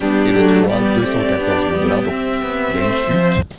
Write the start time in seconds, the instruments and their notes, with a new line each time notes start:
0.00 cello G3, viola B3, violin D4 G4
0.33 cello F#3, viola A3
0.68 cello G3, viola B3, violin G4 D5
1.02 cello A3, viola C4
1.35 cello B3, viola D4
1.74 cello G3, viola B3
2.03 viola C4, cello C4, violin E5
2.42 cello B3
2.76 cello A3, violin C5
3.06 cello F3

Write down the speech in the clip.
Et le 3, 214 millions de dollars. Donc il y a une chute